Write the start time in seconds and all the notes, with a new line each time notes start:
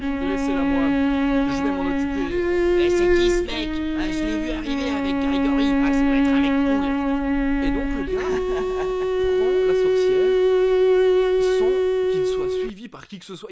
0.00 C#4
2.30 F4
3.51 D#4
4.65 C#4
8.07 F#4